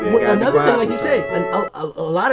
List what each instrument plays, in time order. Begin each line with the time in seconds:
0.00 tuba G#3, trombone G#4, horn C5, trumpet D#5
0.43 tuba C#3, trombone E4, horn G#4, trumpet C#5
0.84 tuba C#4, trombone G#4, horn C#5, trumpet E5
1.28 tuba F#3, trombone A4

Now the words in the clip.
with You gotta be another thing, quiet like you say, an, a, a, a lot